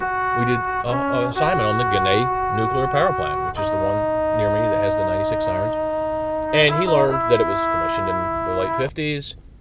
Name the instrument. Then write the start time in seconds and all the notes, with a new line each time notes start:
trombone
0.00 F#4
0.90 C#4
1.35 F#4
3.56 D#4
6.68 E4
6.86 D#4
7.09 E4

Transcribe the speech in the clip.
We did a, assignment on the Ginna nuclear power plant, which is the one near me that has the 96 sirens. And he learned that it was commissioned in the late 50s,